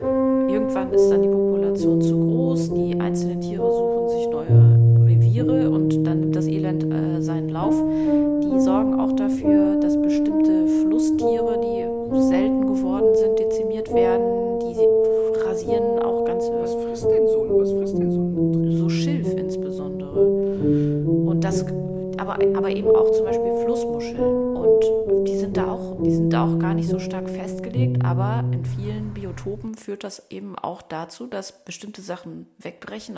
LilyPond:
\new Staff \with { instrumentName = "tuba" } { \time 4/4 \tempo 4 = 67 c'4 g4 e4 f4 | ais4 ais,4 dis2~ | dis8 dis'8 d'8 c'4 d'4 dis'8~ | dis'8 ais4 c'4 a4 ais8~ |
ais8 a4 ais4. a8 g8 | f8 e4 fis4 g8 d8 e8 | fis4 g8 a8 ais4 b8 a8 | g8 fis8 e4 fis4 b,4 | }